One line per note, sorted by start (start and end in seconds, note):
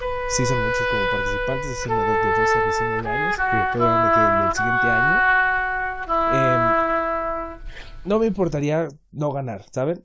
0.00 1.88 B4
1.88 3.02 A4
3.04 3.37 G#4
3.37 3.75 F#4
3.79 4.55 E4
4.55 6.07 F#4
6.07 7.58 E4